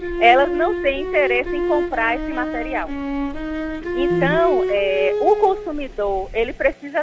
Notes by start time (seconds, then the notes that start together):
0.00 F4
0.94 F#4
1.44 F4
1.90 D#4
2.86 C#4
3.34 D#4
3.83 F4
4.29 F#4
4.75 G#4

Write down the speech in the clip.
elas não têm interesse em comprar esse material. Então, hum. é, o consumidor ele precisa